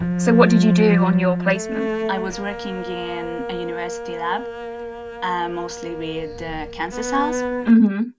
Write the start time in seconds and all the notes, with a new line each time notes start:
0.00 F3
1.53 A3
2.30 A#3
6.91 B3